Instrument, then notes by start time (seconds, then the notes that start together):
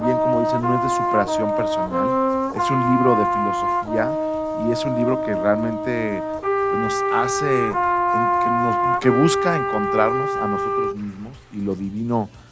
trombone
0.00 D#4
0.62 F4
1.26 D#4
1.89 C4
2.57 F4
3.86 D#4
6.42 G4
7.73 F4
9.02 G4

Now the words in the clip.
bien como dicen, no es de superación personal, es un libro de filosofía y es un libro que realmente pues, nos hace, que busca encontrarnos a nosotros mismos y lo divino